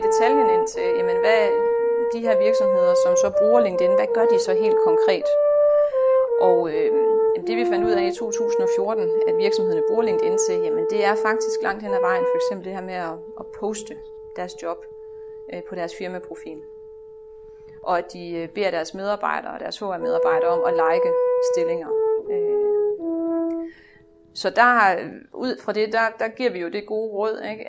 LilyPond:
\new Staff \with { instrumentName = "horn" } { \time 4/4 \tempo 4 = 81 a'4 ais'2 c''4~ | c''8 d''8 c''8 ais'8 a'4 d''4 | c''8 ais'8 a'4 f'4 ais'4 | a'1 |
b'4 a'2.~ | a'1~ | a'2. b'4~ | b'4. a'8 gis'4 e'4 | }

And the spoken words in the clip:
detaljen ind til, jamen, hvad de her virksomheder, som så bruger LinkedIn, hvad gør de så helt konkret? Og øh, det vi fandt ud af i 2014, at virksomhederne bruger LinkedIn til, jamen det er faktisk langt hen ad vejen, for eksempel det her med at, at poste deres job øh, på deres firmaprofil. Og at de øh, beder deres medarbejdere og deres HR-medarbejdere om at like stillinger. Øh, så der, øh, ud fra det, der, der giver vi jo det gode råd, ikke?